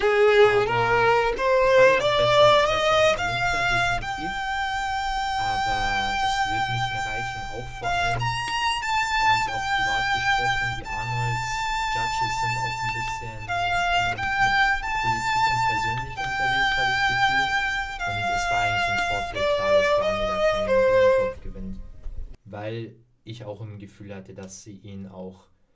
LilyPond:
\new Staff \with { instrumentName = "violin" } { \time 4/4 \tempo 4 = 90 gis'4 ais'4 c''4 d''4 | dis''8. f''4~ f''16 g''2~ | g''2.~ g''8. f''16~ | f''16 ais''4 a''4 g''4.~ g''16~ |
g''16 a''2.~ a''8.~ | a''16 f''4 g''4 a''4.~ a''16~ | a''16 g''2~ g''8. f''4~ | f''4 d''4 dis''4 c''4 | }